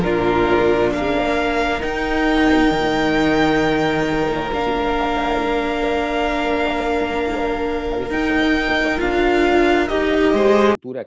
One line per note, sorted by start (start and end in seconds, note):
0.00 0.92 A#2
0.00 1.80 D4
0.00 0.93 F4
0.00 0.90 A#4
0.92 1.82 A#3
0.92 10.33 A#4
0.92 1.82 F5
1.80 4.48 D#4
1.80 2.71 D#4
1.80 4.50 G5
2.71 4.50 D#3
4.52 8.09 A#3
4.52 8.10 D4
4.52 8.11 F5
8.09 8.99 D#4
8.09 8.97 D#4
8.09 9.00 G5
8.97 9.89 D4
8.97 9.87 F4
8.97 9.88 F5
9.88 10.33 D#4
9.88 10.75 G4
9.88 10.75 D#5
10.33 10.75 G#3
10.33 10.75 C5